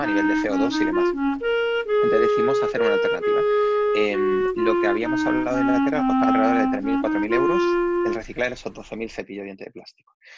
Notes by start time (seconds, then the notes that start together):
0.00 D#4
0.46 C#4
0.69 D#4
0.91 F4
1.12 C#4
1.40 A#4
1.85 G#4
2.74 A#4
3.19 G#4
4.10 F#4
4.54 F4
5.00 D#4
5.49 C#4
5.92 C4
6.80 C#4
7.02 D#4
7.27 F4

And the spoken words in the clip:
A nivel de CO2 y demás. Entonces decidimos hacer una alternativa. Em, lo que habíamos hablado de Inglaterra costaba alrededor de 3.000, 4.000 euros el reciclar esos 12.000 cepillos de dientes de plástico.